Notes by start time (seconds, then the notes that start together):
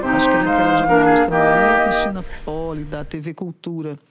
0.00 C3 D#4 G4 C5
0.43 G#3 C5 F5
0.86 A#3 D4 A#4
1.04 G#4
1.27 D#3 A#3 G4 D#5